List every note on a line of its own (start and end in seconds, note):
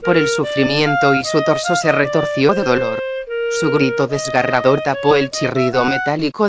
0.02 0.42 A#4
0.42 0.83 D5
0.84 1.23 F5
1.23 1.63 D#5
1.63 1.82 F5
1.82 2.02 D#5
2.02 2.43 D5
2.47 3.27 C5
3.27 4.08 A#4
4.09 4.90 D#5
4.90 5.31 C#5
5.32 5.52 D#5
5.54 5.72 E5
5.72 6.12 F#5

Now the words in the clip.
por el sufrimiento y su torso se retorció de dolor. Su grito desgarrador tapó el chirrido metálico